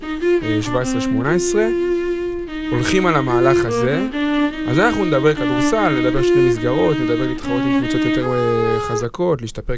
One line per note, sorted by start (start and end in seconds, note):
0.02 0.21 D#4
0.21 0.41 F4
0.41 0.62 D#4
0.65 0.81 D4
0.81 1.22 C4
1.26 2.47 F4
2.47 3.28 D#4
3.28 3.67 F4
3.67 3.88 A#3
3.90 4.10 C4
4.12 4.51 D4
4.51 5.33 D#4
5.36 5.73 D4
5.73 6.15 D#4
6.17 6.55 F4
6.55 7.37 D#4
7.43 7.82 C#4
7.82 8.21 D#4
8.21 9.03 G#4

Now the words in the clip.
אה, 17-18. הולכים על המהלך הזה, אז אנחנו נדבר כדורסל, נדבר שני מסגרות, נדבר להתחרות עם קבוצות יותר אה, חזקות, להשתפר